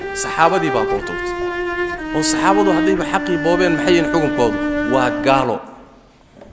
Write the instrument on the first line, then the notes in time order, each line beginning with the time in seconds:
cello
0.00 G4
0.99 F4
1.98 D#4
2.98 D4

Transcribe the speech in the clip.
Saxaabadii baa bootowtay. Oo saxaabadu haddayba xaqii boobeen maxay yihiin xukunkoodu? Waa gaalo.